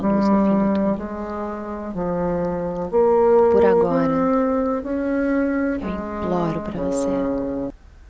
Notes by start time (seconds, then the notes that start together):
0.00 G3
0.97 G#3
1.94 F3
2.90 A#3
3.87 C4
4.83 C#4
5.81 G#3
6.74 C#3